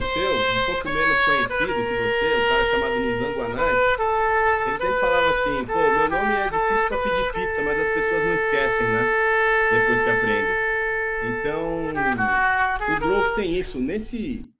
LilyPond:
\new Staff \with { instrumentName = "oboe" } { \time 4/4 \tempo 4 = 143 c''2 cis''4. b'8 | ais'1~ | ais'8 b'4 a'2 b'8~ | b'4. a'4 g'4 a'8~ |
a'8 b'4 a'2~ a'8~ | a'1~ | a'1~ | a'8 g'8 fis'4. gis'8 ais'4 | }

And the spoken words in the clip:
seu, um pouco menos conhecido que você, um cara chamado Nizam Guanais, ele sempre falava assim: pô, meu nome é difícil para pedir pizza, mas as pessoas não esquecem, né? Depois que aprendem. Então, o growth tem isso. Nesse